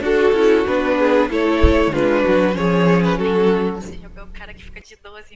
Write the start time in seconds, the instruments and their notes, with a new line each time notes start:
0.00 cello D4, viola F#4, violin F#4 A4
0.32 cello C#4, viola E4
0.67 cello B3, viola D4, violin B4
0.98 violin G#4
1.29 cello A3, viola E4, violin A4 C#5
1.92 cello G#3, viola D4, violin F4 B4
2.22 cello F#3, violin F#4
2.53 cello F3, viola C#4, violin G#4 C#5
3.03 violin B4
3.18 cello F#3, violin F#4 A4